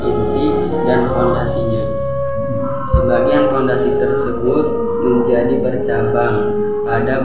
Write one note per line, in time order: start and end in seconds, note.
0.00 0.70 G#4
0.70 1.06 A#4
1.06 1.42 C5
1.43 2.85 C#5
2.87 3.56 C5
3.56 4.28 G#4
4.29 5.71 A#4
5.71 7.14 G#4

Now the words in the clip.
inti dan fondasinya. Sebagian fondasi tersebut menjadi bercabang pada